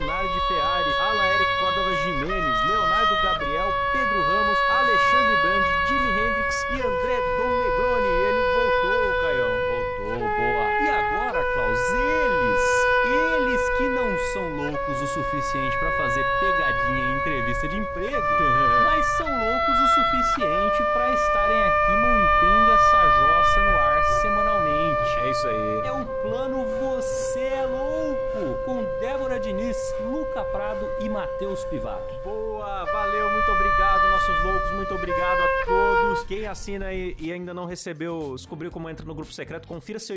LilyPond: \new Staff \with { instrumentName = "oboe" } { \time 4/4 \tempo 4 = 53 cis''2 dis''4 cis''4~ | cis''2 b'2~ | b'4 gis'4 b'2~ | b'4 cis''2. |
d''4 e''4 d''2~ | d''2. c''4~ | c''1~ | c''4 d''2 c''8 ais'8 | }